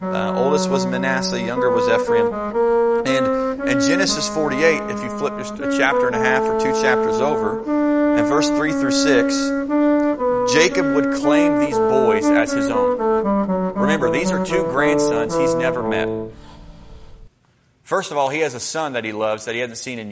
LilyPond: \new Staff \with { instrumentName = "bassoon" } { \time 4/4 \tempo 4 = 118 fis2. b4 | ais8 gis8 ais4 c'4 cis'4 | gis2. cis'8 b8 | a2. d'4~ |
d'4 cis'2 d'4 | b4 cis'4 d'4 a4 | d'8 cis'8 b8 a8 g8 fis8 g8 e8 | fis8 e8 d4 e4 a,4 | }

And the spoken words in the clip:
Uh, oldest was Manasseh, younger was Ephraim. And in Genesis 48, if you flip just a chapter and a half or two chapters over, in verse 3 through 6, Jacob would claim these boys as his own. Remember, these are two grandsons he's never met. First of all, he has a son that he loves that he hasn't seen in